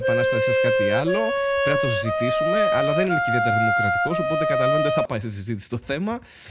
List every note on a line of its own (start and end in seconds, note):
0.00 1.02 C5
1.05 2.04 C#5
2.04 3.06 D#5
3.07 4.09 F5
4.09 5.05 D#5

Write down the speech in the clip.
επανάσταση σας κάτι άλλο, πρέπει να το συζητήσουμε. Αλλά δεν είμαι και ιδιαίτερα δημοκρατικός, οπότε καταλαβαίνετε δεν θα πάει σε συζήτηση το θέμα.